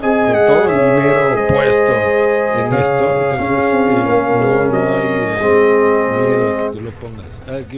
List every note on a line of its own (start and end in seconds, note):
0.00 0.32 C4
0.00 3.37 G#4
0.00 0.66 D#5
0.00 0.34 G#5
0.32 0.66 G#3
0.32 0.68 F#5
0.66 1.33 C#4
0.66 1.34 C#5
0.66 1.35 E5
1.33 2.68 G#3
1.33 2.69 C5
1.33 2.70 D#5
2.69 3.38 C#3
2.69 3.36 C#5
2.69 4.72 F5
3.37 5.39 C#4
3.37 3.71 C#4
3.37 4.04 G#4
3.71 4.04 C4
4.05 4.38 A#3
4.05 5.40 A#4
4.38 4.70 G#3
4.70 5.37 F#3
4.70 6.74 D#5
5.38 6.73 G#3
5.38 6.75 C4
5.38 6.75 G#4